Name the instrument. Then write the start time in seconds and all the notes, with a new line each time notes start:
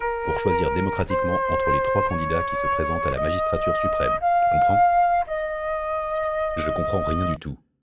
flute
0.00 A#4
1.09 C5
2.09 C#5
3.14 D#5
4.20 F5
5.26 D#5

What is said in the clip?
pour choisir démocratiquement entre les trois candidats qui se présentent à la magistrature suprême. Tu comprends? Je comprends rien du tout.